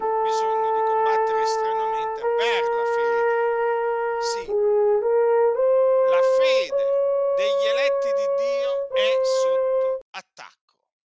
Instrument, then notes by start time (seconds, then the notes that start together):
horn
0.00 A4
2.22 A#4
4.47 G#4
5.02 A#4
5.55 C5
6.69 C#5
8.90 C5